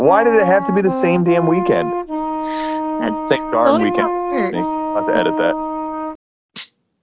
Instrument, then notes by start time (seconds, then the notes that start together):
saxophone
0.00 C#4
0.81 C4
1.22 F4
2.05 D#4
3.71 F4
4.50 D#4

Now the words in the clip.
Why did it have to be the same damn weekend? That's Same darn weekend. how it works. I'll have to edit that.